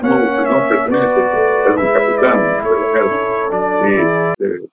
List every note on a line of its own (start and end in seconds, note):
0.00 0.88 A#3
0.00 0.89 C#4
0.00 0.87 C#5
0.00 0.45 F#5
0.45 0.88 E5
0.88 1.31 B3
0.88 1.76 F#4
0.88 2.64 B4
0.88 1.77 D5
1.33 1.77 A3
1.77 2.62 G#3
1.77 3.49 E4
1.77 2.17 E5
2.17 2.61 D5
2.62 3.06 A3
2.62 3.93 A4
2.62 3.51 C#5
3.10 3.51 C#4
3.49 3.94 F#3
3.49 3.93 D4
3.49 4.34 D5
3.93 4.34 E3
3.93 4.34 E4
3.93 4.34 G#4